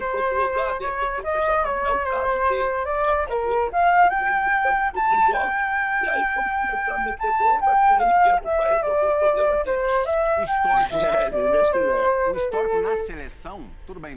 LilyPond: \new Staff \with { instrumentName = "flute" } { \time 4/4 \tempo 4 = 146 c''2 cis''4 dis''4 | cis''4 c''2 d''4 | ais'4 f''4 g''2 | a''4 g''2.~ |
g''4. a''4 g''4 f''8~ | f''8 e''4 d''2 c''8~ | c''8 e''4 g''4 e''4 d''8~ | d''8 c''4. b'8 a'4. | }